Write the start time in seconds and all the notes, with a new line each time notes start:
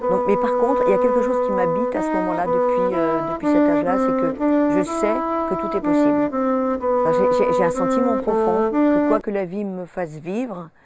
0.00 B3
1.93 D#4
2.44 B3
2.90 E4
3.42 D4
3.85 C4
4.38 D4
4.86 E4
5.82 D4
6.30 C4
6.79 B3
7.73 C4
8.26 A3
8.71 D4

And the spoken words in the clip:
Mais par contre, il y a quelque chose qui m'habite à ce moment-là, depuis, euh, depuis cet âge-là, c'est que je sais que tout est possible. J'ai un sentiment profond que quoi que la vie me fasse vivre,